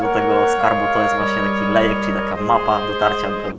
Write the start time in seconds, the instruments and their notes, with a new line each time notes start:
0.00 bassoon A#3, clarinet A#4, oboe C#5, flute F#5
0.57 bassoon G#3, flute F5
1.17 bassoon G3, flute D#5
2.36 bassoon G#3, clarinet G#4, oboe C5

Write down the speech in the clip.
do tego skarbu, to jest właśnie taki lejek, czyli taka mapa dotarcia do